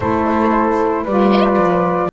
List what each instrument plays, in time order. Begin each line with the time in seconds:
0.00 double bass A3, saxophone E4, horn A4, flute C5
1.04 double bass G3, saxophone F4, horn B4, flute D5
1.57 double bass F3